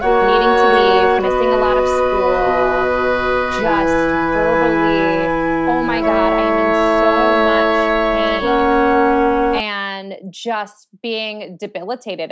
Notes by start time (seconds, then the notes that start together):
0.00 A#3 F#4 C#5 F#5
1.20 B3 B4 D#5
2.43 B2
3.61 E3 E4 G#5
6.00 A3 C#5 E5
8.40 A#3 C#4 F#5